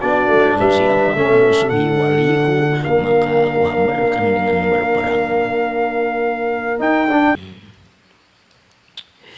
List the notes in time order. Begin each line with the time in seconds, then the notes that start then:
0.00 B3 D4 F#4 D5
0.27 A3
0.58 G3 B4 E5
1.14 A3 C#4 A4
1.69 D3 D4 F#5
2.82 A#3 A#4 F5
6.79 D#4 G5
7.07 D4